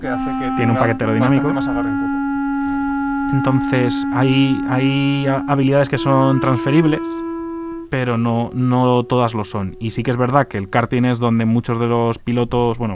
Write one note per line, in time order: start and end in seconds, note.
0.00 0.98 C4
0.98 5.90 C#4
5.92 7.87 E4
7.87 10.81 F#4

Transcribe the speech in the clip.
que hace que Tiene un paquete aerodinámico. más agarre en curva. Entonces, hay, hay habilidades que son transferibles, pero no, no todas lo son. Y sí que es verdad que el karting es donde muchos de los pilotos, bueno,